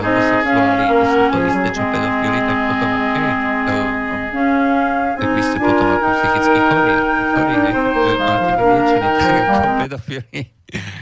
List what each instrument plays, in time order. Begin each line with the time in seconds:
0.00 bassoon C4, clarinet D#4, oboe G#4, flute D#5
0.43 bassoon C#4, clarinet C#4, flute F5
0.88 bassoon A#3, oboe A#4
1.07 flute F#5
1.28 bassoon F3, oboe G#4, flute G#5
1.53 bassoon F#3
1.73 bassoon G#3, clarinet C4, flute D#5
4.32 bassoon C#4, clarinet C#4, flute F5
5.16 bassoon C4, clarinet D#4, flute G#5
5.57 bassoon D4, clarinet F4, oboe A#4
6.00 clarinet D#4, bassoon D#4, flute G5
6.44 bassoon D#3
7.32 bassoon D#4
7.51 bassoon D4
7.72 bassoon C4, oboe C5
7.93 bassoon A#3
8.18 bassoon G#3, flute F5
8.39 bassoon F3
8.57 bassoon A#3, clarinet D4, oboe A#4
8.99 bassoon D#3, clarinet D#4, flute G5
9.22 bassoon F3
9.44 bassoon G3, clarinet A#3
9.65 bassoon G#3, clarinet C4